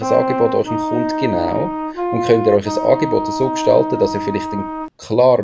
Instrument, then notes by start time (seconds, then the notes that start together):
saxophone
0.00 C4
0.63 D#4
1.93 F4
2.61 D#4